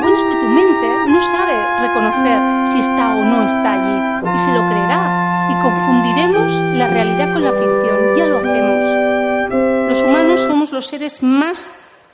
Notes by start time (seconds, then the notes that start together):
0.00 E4 G4 C5 A#5
1.07 F4 G#5
2.11 C4 G5
3.17 E4
4.21 F3 F4 A5
6.31 E3 G4 G5
6.87 F3
7.39 G3 B4 D5
8.41 B3 D5 G5
9.50 C4 C5 E5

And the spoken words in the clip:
bueno es que tu mente no sabe reconocer si está o no está allí y se lo creerá y confundiremos la realidad con la ficción, ya lo hacemos. Los humanos somos los seres más